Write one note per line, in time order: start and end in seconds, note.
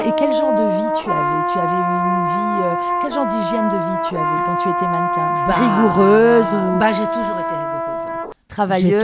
0.00 1.03 D#4
1.06 3.09 F4
3.09 4.13 E4
4.14 6.21 F4
6.21 8.28 E4